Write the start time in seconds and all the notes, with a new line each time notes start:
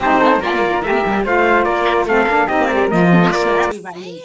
0.00 C4 D#4 G4 C5
0.19 A4
0.39 A#3 F4 A#4 D5
0.82 A3 G4 E5
1.06 G3
1.24 A3 F4 C5 F5
1.64 A#3 A#4 D5
2.06 A3 C4 A4 F5
2.26 A#3 D4
2.47 C4 D#4 G4 D#5
2.67 G4 A#4 D5
2.90 F3 F4 D#5
3.12 A4
3.30 A#3 A#4 D5